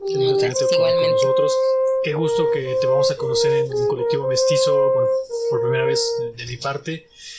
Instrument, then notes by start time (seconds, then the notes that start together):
horn
0.00 G4
0.52 C5
2.10 A#4
2.63 C5
3.17 A#4
3.69 G#4
3.97 A#4
4.20 C5
5.29 A#4